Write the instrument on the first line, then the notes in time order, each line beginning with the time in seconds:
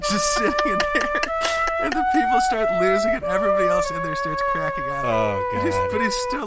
flute
0.01 D5
1.26 E5
1.92 F#5
2.53 E5
3.21 D5
3.84 C#5
5.11 B4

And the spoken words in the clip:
just sitting in there. And the people start losing it. Everybody else in there starts cracking up. Oh he's- God. but he still